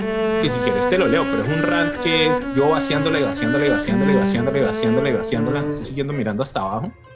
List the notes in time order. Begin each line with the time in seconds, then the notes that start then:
0.00 A3
0.46 B3
0.95 C#4
1.46 D4
1.95 B3
2.41 C#4
3.36 D4
3.87 G3
4.36 A3
5.32 D3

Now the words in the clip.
que si quieres te lo leo, pero es un rant que es yo vaciándola y vaciándola y vaciándola y vaciándola y vaciándola y vaciándola. Estoy siguiendo mirando hasta abajo.